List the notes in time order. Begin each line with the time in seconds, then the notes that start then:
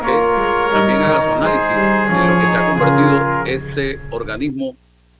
0.00 A#3 F4 A#4 C#5
0.36 G#3
0.70 G3 D#4
1.05 D#3
1.42 G#3 G#4 C5
1.74 G3
2.08 F3 C#4 C#5
2.46 D#4
2.78 C#3 F4 A#4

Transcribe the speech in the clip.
que también haga su análisis en lo que se ha convertido este organismo